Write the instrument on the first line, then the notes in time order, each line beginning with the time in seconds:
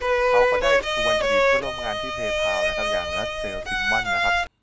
violin
0.01 B4
0.61 C#5
0.83 D#5
1.21 C#5
1.62 D#5
3.65 F#5
4.04 F5